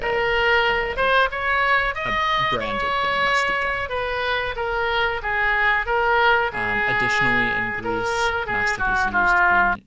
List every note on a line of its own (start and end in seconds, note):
0.01 0.96 A#4
0.96 1.29 C5
1.31 1.94 C#5
1.94 2.59 D#5
2.59 3.89 C#5
3.89 4.54 B4
4.56 5.21 A#4
5.22 5.85 G#4
5.85 6.51 A#4
6.52 7.82 G#4
7.84 8.46 A#4
8.46 8.78 G#4
8.78 9.10 F#4
9.12 9.75 F4